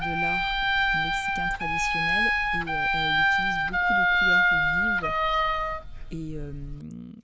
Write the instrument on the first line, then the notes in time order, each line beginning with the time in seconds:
oboe
0.00 G5
1.60 G#5
2.66 G5
3.72 F5
5.02 D#5